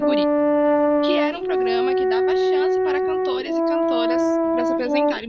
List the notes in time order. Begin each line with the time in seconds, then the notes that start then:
0.00 D4
1.38 F#4
3.45 E4
4.83 D4